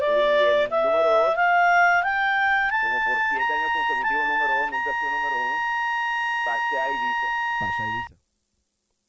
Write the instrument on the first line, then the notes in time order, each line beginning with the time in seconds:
clarinet
0.00 D5
0.70 E5
1.35 F5
2.03 G5
2.70 A5
3.37 A#5
4.02 A5
4.70 A#5